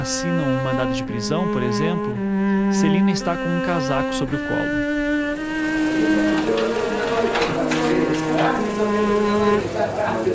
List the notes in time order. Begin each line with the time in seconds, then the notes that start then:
0.00 C4
1.07 G#3
2.14 G3
3.19 C4
4.31 D4
5.36 D#4
6.43 A#3
7.48 D#3
8.57 G#3